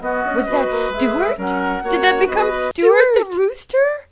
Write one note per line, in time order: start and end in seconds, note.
0.00 0.23 B3
0.00 0.46 B3
0.00 0.46 F#4
0.00 0.91 D#5
0.24 0.47 C#4
0.46 0.70 B3
0.46 0.92 F#4
0.46 1.36 B4
0.70 0.89 A#3
0.89 1.34 G#3
0.89 1.35 G#4
0.89 1.37 E5
1.35 1.83 F#3
1.35 1.80 C#4
1.35 1.82 A#4
1.35 2.28 F#5
1.83 2.28 A#3
1.83 2.71 F#4
1.83 2.27 C#5
2.27 2.71 B3
2.27 2.71 B4
2.27 2.71 D#5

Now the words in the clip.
Was that Stuart? Did that become Stuart, the rooster?